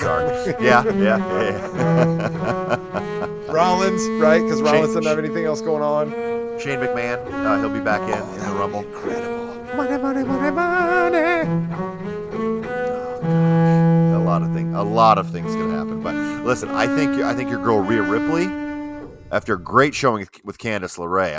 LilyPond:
\new Staff \with { instrumentName = "double bass" } { \time 4/4 \tempo 4 = 101 b4 a8 g8 fis4 e4 | fis4 gis4 a2~ | a2~ a16 ais4 b8.~ | b16 cis'4 fis4 gis4 ais8.~ |
ais16 b4 fis4 b4 e8 fis16~ | fis16 gis8 a8 b4 e4.~ e16~ | e2 a4 d'4 | cis'2 d'2 | }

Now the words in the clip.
Sorry. Yeah, yeah, yeah. Rollins, right? Because Rollins Shane, doesn't have anything else going on. Shane McMahon, uh, he'll be back in oh, in the Rumble. incredible. Money, money, money, money. Oh gosh, a lot of things. A lot of things could happen. But listen, I think I think your girl Rhea Ripley after a great showing with Candice LeRae.